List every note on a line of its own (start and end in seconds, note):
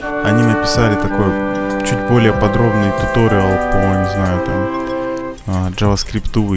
0.00 1.08 D3
0.00 2.14 D4
0.00 1.07 F#4
0.00 1.08 D5
1.08 2.15 G3
1.08 5.36 G4
1.08 2.16 B4
2.14 3.22 E3
2.14 2.68 G3
2.14 3.23 C5
2.70 3.23 A3
3.23 4.29 B2
3.23 4.28 B3
3.23 4.29 D5
4.28 5.37 C3
4.28 5.35 E4
4.28 5.36 C5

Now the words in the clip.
они написали такой чуть более подробный туториал по, не знаю, там э, JavaScript